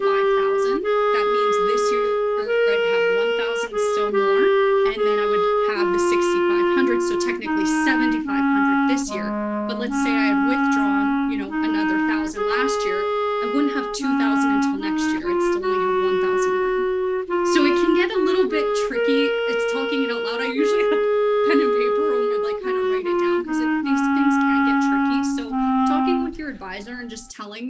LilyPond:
\new Staff \with { instrumentName = "clarinet" } { \time 4/4 \tempo 4 = 73 g'4 gis'2 ais'4~ | ais'8 gis'8 g'4 gis'4 f'4~ | f'4 dis'4 cis'4 gis4 | cis'2 dis'4 gis'4~ |
gis'4 cis'4 dis'8 f'8 fis'4~ | fis'4 f'4 fis'8 gis'8 ais'4~ | ais'4 gis'2~ gis'8 fis'8 | f'8 dis'8 cis'2 c'4 | }